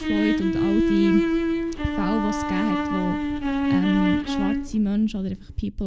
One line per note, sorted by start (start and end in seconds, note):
0.00 0.40 D#4
0.40 1.75 E4
1.77 3.41 D4
3.41 3.81 C#4
3.81 4.23 D4
4.25 4.66 C#4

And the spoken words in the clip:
Floyd und all die Fälle, die es gegeben hat, wo ähm, schwarze Menschen oder einfach People